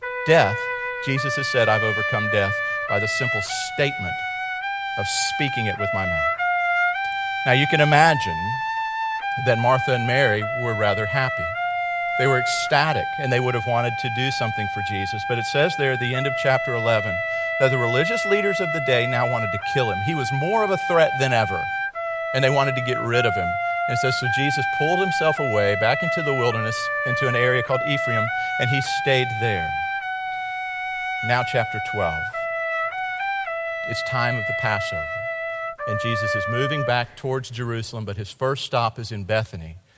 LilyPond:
\new Staff \with { instrumentName = "trumpet" } { \time 4/4 \tempo 4 = 52 b'4 d''4. e''8 fis''4 | g''4 e''8 f''8 g''4 a''4 | g''4 e''4 f''4 g''4~ | g''2 e''2~ |
e''4 g''2 e''4 | f''4 g''4 e''4 d''4 | e''8 fis''8 g''4 fis''2 | e''8 fis''16 g''16 e''2 d''4 | }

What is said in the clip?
death, Jesus has said, I've overcome death by the simple statement of speaking it with my mouth. Now, you can imagine that Martha and Mary were rather happy. They were ecstatic and they would have wanted to do something for Jesus. But it says there at the end of chapter 11 that the religious leaders of the day now wanted to kill him. He was more of a threat than ever and they wanted to get rid of him. And it says, So Jesus pulled himself away back into the wilderness, into an area called Ephraim, and he stayed there. Now, chapter 12. It's time of the Passover. And Jesus is moving back towards Jerusalem, but his first stop is in Bethany